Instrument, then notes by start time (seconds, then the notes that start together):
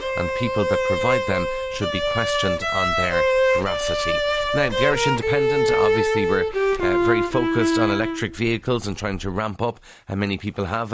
violin
0.00 C5
1.81 D5
2.61 E5
3.10 C5
3.65 D5
4.71 C5
4.93 A#4
5.21 A4
6.53 G4
6.79 F4
7.31 E4